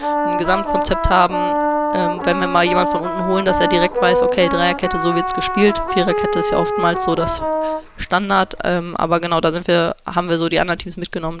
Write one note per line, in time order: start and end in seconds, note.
0.00 0.43 D4
0.43 0.65 E4
0.65 0.87 D4
0.87 1.30 E4
1.30 2.17 D4
2.20 2.64 C#4
2.64 3.02 D4
3.02 3.46 E4
3.47 3.91 D4
3.93 4.37 B3
4.37 4.81 C#4
4.82 5.67 F#4
5.67 5.87 E4
5.87 6.08 F#4
6.08 6.93 G#4
6.93 7.15 F#4
7.19 7.39 E4
7.39 7.83 D#4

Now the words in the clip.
ein Gesamtkonzept haben, ähm, wenn wir mal jemand von unten holen, dass er direkt weiß, okay, Dreierkette, so wird's gespielt. Viererkette ist ja oftmals so das Standard, ähm, aber genau, da sind wir, haben wir so die anderen Teams mitgenommen.